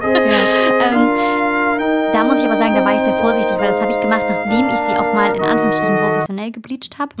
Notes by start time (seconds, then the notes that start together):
0.00 C4 G#4 C5 D#5
0.88 D4 F4 A#4 F5
1.79 D#4 G5
2.24 D4
2.70 C4 C5
3.18 A#3
3.57 G#3 F5
4.47 A#3 D4 A#4
5.38 D#3 F#4 D#5
5.81 A4